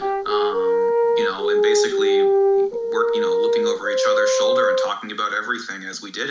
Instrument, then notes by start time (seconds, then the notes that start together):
horn
0.00 G4
0.27 G#4
0.52 A#4
1.38 G#4
1.88 G4
2.71 A#4
3.83 C5